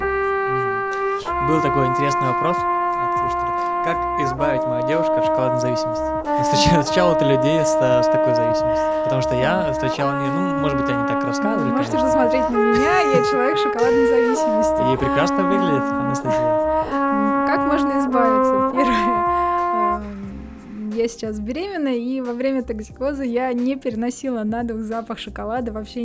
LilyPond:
\new Staff \with { instrumentName = "trombone" } { \time 4/4 \tempo 4 = 96 g'2 f'2~ | f'2. dis'4~ | dis'2 d'4 dis'4~ | dis'1 |
cis'2. dis'4 | gis'2 ais'4 dis'4 | cis'2 dis'4 cis'4~ | cis'4 c'4 f'2 | }